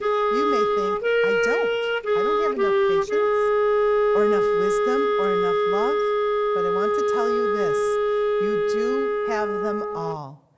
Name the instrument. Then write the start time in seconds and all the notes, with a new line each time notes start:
clarinet
0.00 G#4
1.01 A#4
2.03 G#4
2.56 G4
3.07 G#4